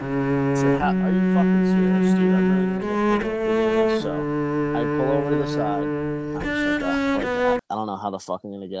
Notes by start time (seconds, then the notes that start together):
0.00 C#3
0.80 F#3
2.80 G#3
3.22 A3
4.00 D3
6.44 D4
6.80 C#4
7.22 B3